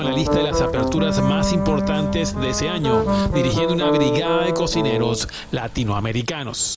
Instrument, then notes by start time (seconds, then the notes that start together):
bassoon
0.00 C3
0.24 D3
0.49 E3
0.72 C3
0.95 G3
2.33 G#3
2.82 A3
3.04 G3
3.31 F3
3.53 E3
3.77 D3
4.22 E3
4.71 A2